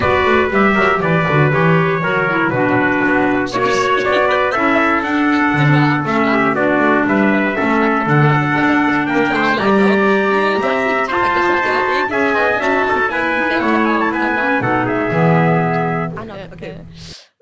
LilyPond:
<<
  \new Staff \with { instrumentName = "trumpet" } { \time 4/4 \tempo 4 = 119 d''4 e''4 d''4 cis''4~ | cis''4 b'2 cis''4 | d''4 e''4 fis''2 | e''4 d''4 e''2 |
fis''2 g''4 ais''4~ | ais''2 a''2 | gis''4 a''4 gis''4 fis''8 gis''16 a''16 | gis''4 fis''8 e''2~ e''8 | }
  \new Staff \with { instrumentName = "trumpet" } { \time 4/4 b'4. ais'8 b'2 | ais'4 fis'2 cis''4~ | cis''8 b'8 a'2.~ | a'8 g'8 fis'4 b'4 a'4~ |
a'2 ais'8 c''8 d''4~ | d''4 e''4 c''2 | e''8 dis''8 e''8 a'8 b'4 cis''4 | b'4 a'8 gis'2~ gis'8 | }
  \new Staff \with { instrumentName = "clarinet" } { \time 4/4 fis'4 g'4. fis'8 g'4 | fis'8 e'8 d'2 fis'4~ | fis'4 e'4 d'2 | cis'4 d'2 cis'4 |
d'2. g'4~ | g'2 f'4 fis'4 | gis'4 fis'4 e'8 dis'16 e'4~ e'16~ | e'8 cis'8 dis'4 b2 | }
  \new Staff \with { instrumentName = "double bass" } { \time 4/4 b8 a8 g8 fis8 e8 d8 e4 | fis4 b,4 b4 ais4 | b4 cis'4 d'4 d4 | a4 b8 a8 g4 a4 |
d4 d'4 ais8 a8 g4~ | g4 c'4 f'4 dis'4 | cis'8 b8 cis'8 dis'8 e'4 a4 | b4 b,4 e2 | }
>>